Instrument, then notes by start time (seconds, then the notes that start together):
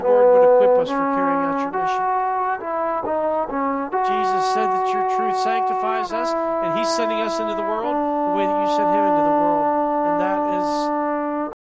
trombone
0.00 B3
0.86 C#4
1.72 F#4
2.60 E4
3.04 D#4
3.49 C#4
3.91 F#4
6.08 E4
7.82 D4